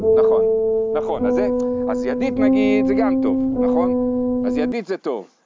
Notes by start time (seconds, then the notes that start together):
0.00 A3
1.19 B3
2.36 C4
3.55 B3